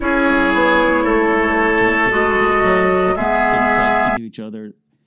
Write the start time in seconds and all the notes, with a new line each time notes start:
0.00 C#4 E4 G#4 C#5
0.53 B3
1.04 A3 A4
2.10 G#3 F#4 D#5
2.63 F#3
3.16 G#3 B3 G#4 E5